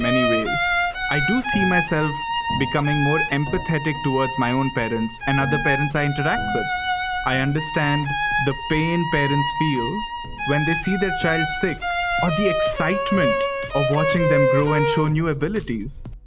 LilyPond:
\new Staff \with { instrumentName = "violin" } { \time 4/4 \tempo 4 = 127 dis''4 f''4 fis''4 gis''4 | ais''2 gis''4 ais''4~ | ais''2. gis''4~ | gis''8 fis''2.~ fis''8 |
ais''4 gis''4 ais''2~ | ais''2 gis''4 fis''4~ | fis''4 f''4 dis''4 cis''4~ | cis''4 dis''8 cis''8 c''4 ais'4 | }